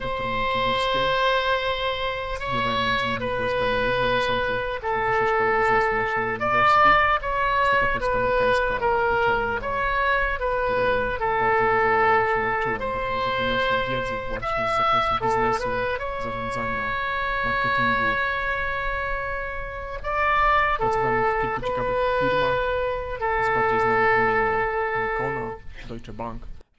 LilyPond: \new Staff \with { instrumentName = "oboe" } { \time 4/4 \tempo 4 = 75 c''2. cis''4 | b'2 a'2 | d''4 cis''4 b'4 ais'4 | cis''4 b'4 a'2 |
c''2 e''4 a'8 b'8 | cis''1~ | cis''4 d''4 a'4 b'4~ | b'4 a'2. | }